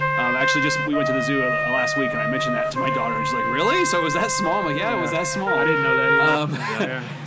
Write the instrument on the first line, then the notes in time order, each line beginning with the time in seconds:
trumpet
0.00 C5
0.93 D#5
2.74 C5
5.45 A#4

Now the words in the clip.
Um, actually, just we went to the zoo uh, last week, and I mentioned that to my daughter, and she's like, "Really? So it was that small?" I'm like, "Yeah, it was that small." I didn't know that either. Um, Yeah.